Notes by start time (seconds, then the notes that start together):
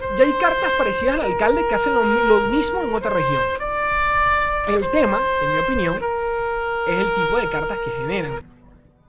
0.00 C5
1.21 A#4
3.01 C5
3.59 D5
4.80 C5
6.00 A#4